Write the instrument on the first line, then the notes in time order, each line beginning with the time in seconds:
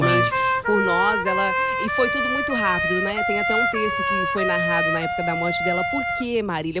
trumpet
0.00 D5
0.31 C5
0.64 A#4
1.25 C5
1.87 D5
2.49 D#5
3.15 F5
3.73 C#5
4.37 D#5
5.00 F5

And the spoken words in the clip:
realmente por nós. Ela e foi tudo muito rápido, né? Tem até um texto que foi narrado na época da morte dela. Por que, Marília?